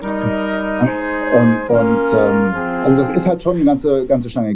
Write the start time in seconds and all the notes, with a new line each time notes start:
0.00 G3 D#4 A#4 D#5
0.86 G#3 G#4 C5
1.67 A#3 C#4 F4 A#4
2.51 F3 C4 G#4